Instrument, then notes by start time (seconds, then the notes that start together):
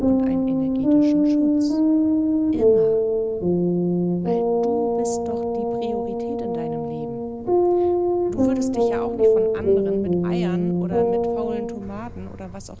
tuba
0.00 C4
0.83 D4
1.68 D#4
2.57 A3
3.41 F3
4.24 A#3
7.46 F4
8.36 C4
8.74 A#3
9.17 A3
9.64 G3
10.04 F3
10.91 A#3